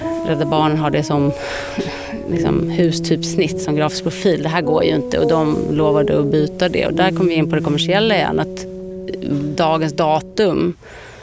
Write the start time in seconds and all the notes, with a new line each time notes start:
0.00 E4
0.58 D#4
1.16 C#4
2.32 E3
3.47 F#3
4.62 B3
5.18 A#3
5.78 G#3
6.35 F#3
6.91 E3
8.06 F#3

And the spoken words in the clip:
Rädda Barnen har det som liksom, hustypsnitt, som grafisk profil. Det här går ju inte och de lovade att byta det. Och där kom vi in på det kommersiella igen. Att dagens datum,